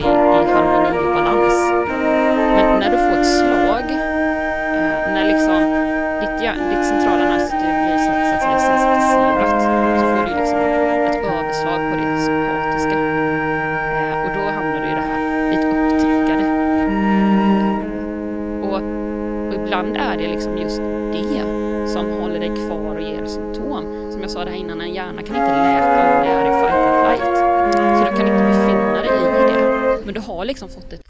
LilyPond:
<<
  \new Staff \with { instrumentName = "flute" } { \time 4/4 \tempo 4 = 64 ais'8 c''8 d''4 dis''4 f''4 | g''2. gis''4 | g''2 f''2 | g''1~ |
g''2 ais''4 gis''4~ | gis''1~ | gis''2. f''4 | fis''4 f''4 dis''2 | }
  \new Staff \with { instrumentName = "flute" } { \time 4/4 f'4 ais'4. a'8 ais'4~ | ais'1~ | ais'4 c''2 ais'4~ | ais'1~ |
ais'2. c''4~ | c''1~ | c''2. gis'4 | ais'8 c''8 cis''2 c''4 | }
  \new Staff \with { instrumentName = "horn" } { \time 4/4 d'8 dis'8 f'4 dis'4 f'4 | dis'2. f'4 | dis'2. d'4 | dis'1~ |
dis'1~ | dis'1~ | dis'2. cis'4~ | cis'8 dis'8 f'4 ais4 c'4 | }
  \new Staff \with { instrumentName = "cello" } { \time 4/4 ais2 c'4 d'4 | dis'2. d'4 | dis'4 c'4 gis4 ais4 | dis1 |
dis'2 g4 gis4~ | gis1~ | gis2. cis'8 b8 | ais4. gis8 g4 a4 | }
>>